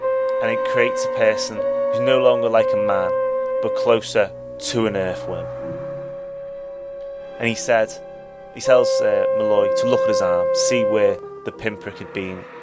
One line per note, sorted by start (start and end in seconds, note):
0.00 1.53 C5
1.54 2.56 C#5
2.56 4.06 C5
4.06 8.63 C#5
8.63 11.17 C5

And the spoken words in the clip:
and it creates a person who's no longer like a man, but closer to an earthworm. And he said, he tells uh, Malloy to look at his arm, see where the pinprick had been.